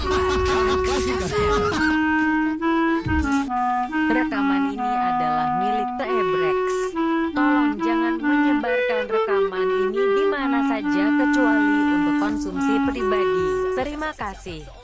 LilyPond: \new Staff \with { instrumentName = "clarinet" } { \time 4/4 \tempo 4 = 139 fis'2. gis'4 | dis'2 e'4 dis'8 cis'8 | b4 dis'4 cis'4 b4~ | b2 fis'2 |
e'4 d'4 e'4 d'4 | b'4 a'8 g'8 fis'4 g'4 | cis'4 d'2.~ | d'4 cis'4 fis'2 | }